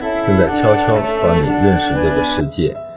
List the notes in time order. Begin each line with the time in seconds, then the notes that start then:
0.00 C#4 E4 A4 E5
0.46 D4 F#5
0.94 A3 C#4 E5
1.44 D4 F#5
1.93 B3 B4 G#5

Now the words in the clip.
正在悄悄帮你认识这个世界，